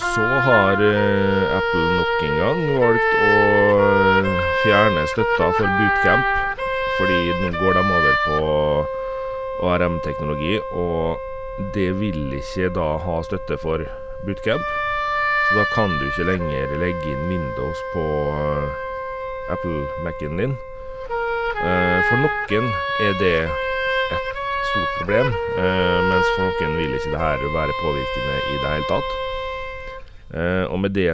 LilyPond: \new Staff \with { instrumentName = "oboe" } { \time 4/4 \tempo 4 = 64 f'4 ais'2 a'4 | ais'8 c''4 ais'16 a'16 g'4 c''4 | d''4 c''2.~ | c''2.~ c''8 d''8~ |
d''4. c''2~ c''8~ | c''2~ c''8 ais'8 gis'4 | cis''4 c''4 cis''8. b'16 ais'4~ | ais'4 c''2. | }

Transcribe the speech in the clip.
så har uh, Apple nok en gang valgt å fjerne støtta for bootcamp, fordi nå går de over på ARM-teknologi, og det vil ikke da ha støtte for bootcamp. Så da kan du ikke lenger legge inn Windows på Apple-Mac-en din. Uh, for noen er det et stort problem, uh, mens for noen vil ikke det her være påvirkende i det hele tatt. Og med det